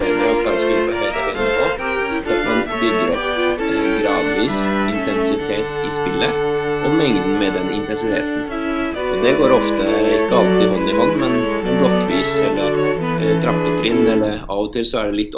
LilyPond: <<
  \new Staff \with { instrumentName = "violin" } { \time 4/4 \tempo 4 = 134 ais'4 c''4 d''8 e''8 f''4 | g''4 f''4 e''4 g''4 | a''8 g''8 fis''4 e''2 | fis''1~ |
fis''2. e''4 | d''2 cis''4 d''4 | b'4 cis''4 d''4 e''4 | d''8 cis''8 b'8 a'8 b'4 a'4 | }
  \new Staff \with { instrumentName = "violin" } { \time 4/4 f'2 ais'4 c''4 | ais'4 a'8 b'8 cis''4 d''4 | a'2 b'4 a'4~ | a'1~ |
a'1 | b'2 a'2 | b'4 a'2.~ | a'2 gis'4 e'4 | }
  \new Staff \with { instrumentName = "viola" } { \time 4/4 d'4 f'4. g'8 a'4 | g'8. e'16 f'8 g'8 a'4 g'8 f'8 | e'4 d'2 cis'4 | d'1~ |
d'2. e'4 | fis'4 e'2 fis'4 | e'2 a8 b8 cis'8 a8 | fis'4 b8 cis'8 d'4 cis'4 | }
  \new Staff \with { instrumentName = "cello" } { \time 4/4 ais4 a4 ais4 a8 ais8 | c'8 cis'8 d'4 a4 b4 | cis'4 d'4 g4 a4 | d1~ |
d2 d'4 cis'4 | b8 a8 gis4 a4 fis4 | gis4 a8 gis8 fis4 cis4 | d4 e2 a,4 | }
>>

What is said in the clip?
bedre og klarer å spille på høyere og høyere nivå, så er det at man bygger opp eh, gradvis intensitet i spillet og mengden med den intensiteten. Og det går ofte ikke alltid hånd i hånd, men, men blokkvis eller trappetrinn, eller av og til så er det litt